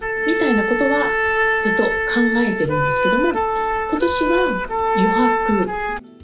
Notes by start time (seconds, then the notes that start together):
0.01 A4
2.68 B4
3.33 A4
4.00 B4
4.69 A4
5.67 G#4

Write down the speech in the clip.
みたいなことはずっと考えてるんですけども今年は余白